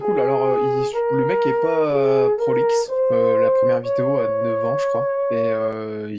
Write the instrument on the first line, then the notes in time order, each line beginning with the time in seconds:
horn
0.00 G#4
0.93 A#4
1.91 G#4
2.38 A#4
2.88 C5
3.83 C#5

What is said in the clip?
cool. Alors, le mec est pas prolix. la première vidéo a 9 ans, je crois. Et il